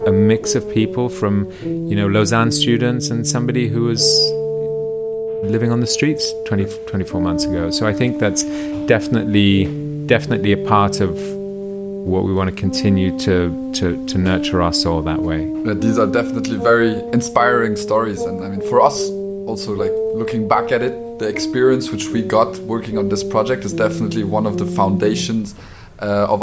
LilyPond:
\new Staff \with { instrumentName = "tuba" } { \time 4/4 \tempo 4 = 76 a8 gis8 fis4 e4 d4~ | d4 a2.~ | a4 d'2. | d4 g2. |
c'2 d'4 dis'4 | c'4 ais4 gis4 ais8 gis8 | g4 a4 ais4 dis'4 | fis4 g4 e4 f4 | }